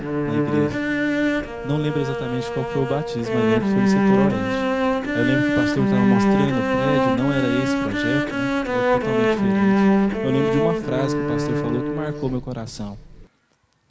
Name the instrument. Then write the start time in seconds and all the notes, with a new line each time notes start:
cello
0.00 D3
0.71 D4
1.44 A#3
3.24 A3
3.60 G3
4.30 C4
5.05 D4
5.76 G3
6.49 C4
7.18 C#4
7.91 D4
8.30 C#4
8.65 B3
9.01 A3
9.37 G3
10.13 A3
10.81 D3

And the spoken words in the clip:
na igreja. Não lembro exatamente qual foi o batismo, mas lembro que foi no setor oeste. Aí eu lembro que o pastor estava mostrando o prédio, não era esse projeto, né? Era totalmente diferente. Eu lembro de uma frase que o pastor falou que marcou meu coração.